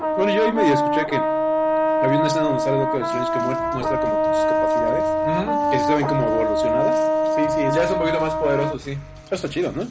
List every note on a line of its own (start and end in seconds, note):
0.00 0.54 D#4
0.54 1.08 D4
1.09 2.99 D#4
2.99 3.81 E4
3.83 5.45 D#4
5.45 6.00 D4
6.05 8.77 D#4